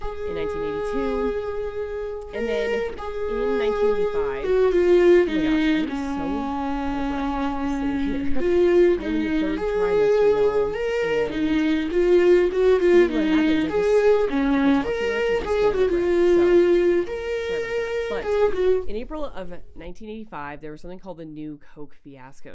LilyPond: \new Staff \with { instrumentName = "viola" } { \time 4/4 \tempo 4 = 102 gis'1 | ais'4 gis'2~ gis'8 fis'8 | f'4 dis'4 cis'2~ | cis'2~ cis'16 f'4 dis'8.~ |
dis'16 gis'2 ais'4 dis'8.~ | dis'16 f'4 fis'8 f'8 dis'4 gis'8.~ | gis'16 cis'4 ais'4 gis'8 fis'16 f'4~ | f'4 ais'2 gis'8 fis'8 | }